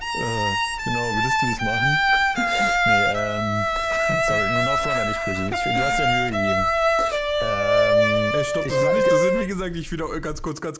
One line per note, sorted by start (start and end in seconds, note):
0.00 0.78 A#5
0.78 1.57 A5
1.58 2.35 G5
2.35 3.14 F5
3.14 5.50 E5
5.52 6.31 F5
6.32 7.11 E5
7.11 8.68 D5
8.69 9.48 C5